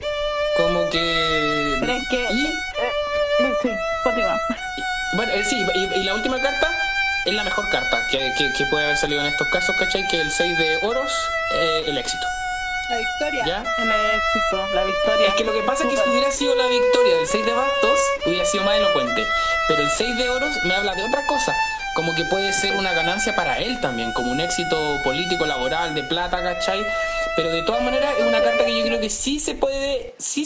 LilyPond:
\new Staff \with { instrumentName = "violin" } { \time 4/4 \tempo 4 = 66 d''4 e''4 fis''4 d''4 | e''4 fis''2 g''4 | fis''4 g''4 fis''4 g''4 | e''4 fis''2 e''4 |
d''4 cis''4 b'4 cis''4 | d''4 e''4 fis''4 a''4 | g''2 fis''2~ | fis''4 e''4. d''4. | }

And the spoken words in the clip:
Como que. Pero es que. Y, eh, sí, continúa. bueno, eh, sí, y, y la última carta es la mejor carta que, que- que puede haber salido en estos casos, ¿cachai? Que el 6 de oros, eh, el éxito. La victoria. ¿Ya? El éxito, la victoria. Es que lo que pasa es que si hubiera sido la victoria del 6 de bastos, hubiera sido más elocuente. Pero el 6 de oros me habla de otra cosa. Como que puede ser una ganancia para él también, como un éxito político, laboral, de plata, ¿cachai? Pero de todas maneras es una carta que yo creo que sí se puede, sí